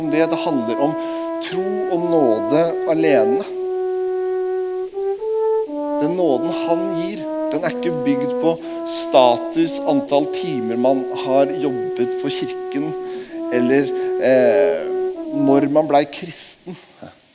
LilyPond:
\new Staff \with { instrumentName = "horn" } { \time 4/4 \tempo 4 = 122 e'2. fis'4 | e'4. fis'8 g'4 fis'4~ | fis'2 g'8 a'4 d'8~ | d'8 e'2 dis'4 b8~ |
b4. e'2 cis'8~ | cis'8 fis'2.~ fis'8~ | fis'2. e'4 | fis'4 gis'4 fis'8. e'16 dis'4 | }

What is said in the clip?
om det. Det handler om tro og nåde alene. Den nåden han gir, den er ikke bygd på status, antall timer man har jobbet for Kirken, eller eh, når man blei kristen.